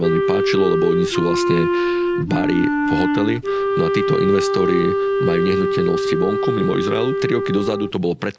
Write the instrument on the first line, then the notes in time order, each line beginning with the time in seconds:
clarinet
0.00 G4
1.11 F4
2.25 D4
3.42 G4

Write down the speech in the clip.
veľmi páčilo, lebo oni sú vlastne bary v hoteli, no a títo investori majú nehnuteľnosti vonku mimo Izraelu, 3 roky dozadu, to bolo pred